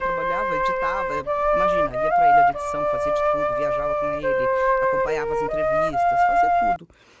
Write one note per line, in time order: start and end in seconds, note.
0.00 1.24 C5
1.25 1.89 D5
1.90 2.10 D#5
2.10 2.52 F5
2.53 4.22 D5
4.22 5.06 C5
5.06 5.48 A#4
5.48 5.90 D#5
5.92 6.76 F5